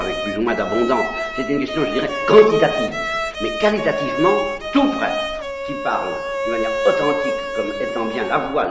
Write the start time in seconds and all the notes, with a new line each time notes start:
0.00 D#5
0.46 E5
1.66 D#5
2.07 C#5
2.49 D#5
2.91 E5
3.34 D#5
3.76 C#5
4.60 D#5
5.41 C#5